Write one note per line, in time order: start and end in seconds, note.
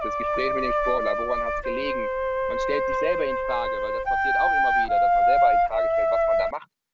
0.00 1.62 D5
1.63 4.05 C5
4.05 4.86 G5
4.87 5.68 F5
5.69 6.50 E5